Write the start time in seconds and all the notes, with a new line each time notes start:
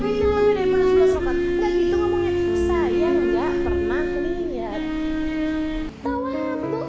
0.00 G#4
0.58 F#4
1.18 F4
4.70 D#4